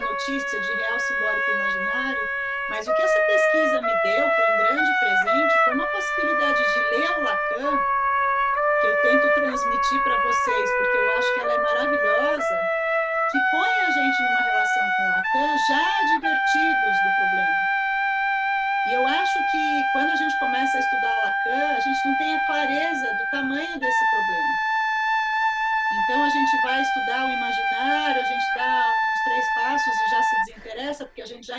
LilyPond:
\new Staff \with { instrumentName = "trumpet" } { \time 4/4 \tempo 4 = 63 cis''2. dis''4 | e''4 fis''8 e''8 d''2 | cis''4 d''4 cis''4 b'4 | d''4 e''4 fis''2 |
a''4 g''2.~ | g''1~ | g''4 a''2. | g''2 a''2 | }